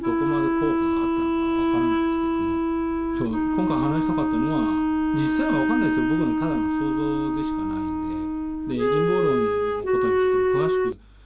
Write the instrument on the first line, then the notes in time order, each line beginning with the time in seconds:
clarinet
0.00 E4
3.29 D#4
8.76 G#4
9.83 F#4